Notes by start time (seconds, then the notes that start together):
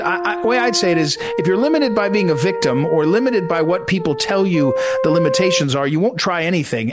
0.00 F4
1.16 A#4
3.96 A4
4.52 C5